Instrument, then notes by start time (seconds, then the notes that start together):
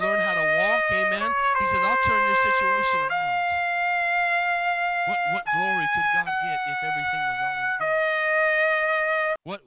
trumpet
0.00 D#5
1.19 C#5
1.54 C5
3.09 F5
5.45 G#5
6.26 F#5
7.80 D#5